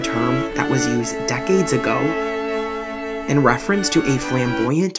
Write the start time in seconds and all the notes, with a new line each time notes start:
0.00 C#4 E4 A4 E5
0.52 D4 F#5
0.97 A3 C#4 E5
3.70 D4 F#5
3.94 C#4
4.19 B3 B4 G5
4.45 C#4 E4